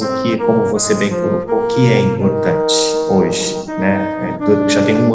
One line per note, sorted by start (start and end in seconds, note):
0.00 0.37 C4
0.38 0.73 A#3
0.73 1.09 G#3
1.09 1.46 F3
1.46 2.18 A#3
2.18 3.65 D#3
3.66 4.39 D#4
4.39 5.12 D4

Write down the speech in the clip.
o que, como você bem colocou, o que é importante hoje, né? É, já tem um